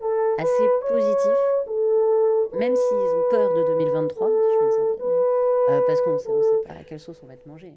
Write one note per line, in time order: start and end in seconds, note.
0.00 0.41 A4
0.41 0.81 B4
0.81 1.64 C#5
1.66 2.50 A4
2.52 4.16 B4
4.16 4.99 A4
4.99 6.24 B4
6.25 6.67 A4